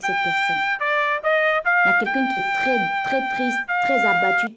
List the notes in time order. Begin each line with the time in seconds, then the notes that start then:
0.02 G5
0.79 D5
1.23 D#5
1.65 F5
2.05 G5
3.67 F5